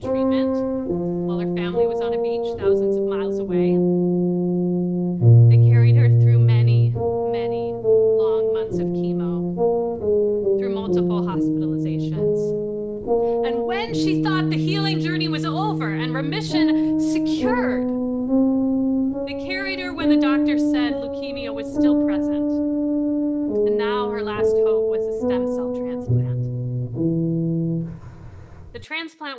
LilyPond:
\new Staff \with { instrumentName = "tuba" } { \time 4/4 \tempo 4 = 69 c'4 f4 ais4 g4 | f2 ais,2 | ais4 a4 f4 ais8 gis8 | g8 f8 dis4 gis4 ais4 |
dis2. dis'4 | b4 c'4 cis'4 d'4 | cis'4 d'2 gis4 | a4 b4 b,4 e4 | }